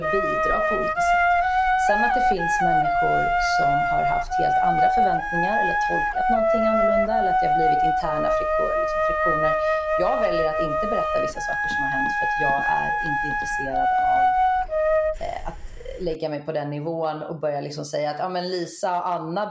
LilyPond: \new Staff \with { instrumentName = "flute" } { \time 4/4 \tempo 4 = 127 dis''2 f''4 fis''4 | gis''8 fis''8 gis''8 fis''8 f''2~ | f''4 fis''2 gis''4~ | gis''4 fis''8 e''4. fis''4~ |
fis''4 dis''2.~ | dis''1 | gis''1~ | gis''4 fis''2 dis''4 | }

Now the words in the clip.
bidra på olika sätt. Sen att det finns människor som har haft helt andra förväntningar eller tolkat någonting annorlunda eller att det har blivit interna friktioner. Liksom friktioner. Jag väljer att inte berätta vissa saker som har hänt för att jag är inte intresserad av eh, att lägga mig på den nivån och börja liksom säga att ja, men Lisa och Anna